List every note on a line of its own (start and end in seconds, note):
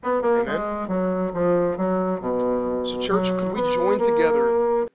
0.03 0.21 B3
0.21 0.44 A#3
0.47 0.87 G#3
0.87 1.32 F#3
1.33 1.77 F3
1.77 2.20 F#3
2.20 3.08 B2
3.10 3.54 F#3
3.54 3.98 B3
3.98 4.86 A#3